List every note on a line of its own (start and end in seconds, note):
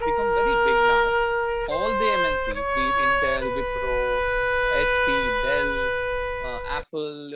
0.00 1.69 A#4
1.69 2.54 C5
2.54 3.40 C#5
3.40 6.83 B4